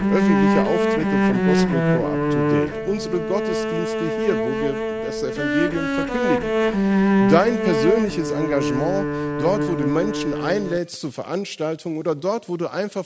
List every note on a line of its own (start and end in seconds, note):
0.00 0.65 G3
0.65 0.99 A3
1.02 1.34 G3
1.34 1.68 F#3
1.71 2.00 E3
2.00 2.68 D3
2.70 5.36 A3
5.36 5.70 D4
5.74 6.08 C#4
6.08 6.41 B3
6.41 6.73 A3
6.73 7.40 G3
7.40 8.08 A3
8.08 10.77 D3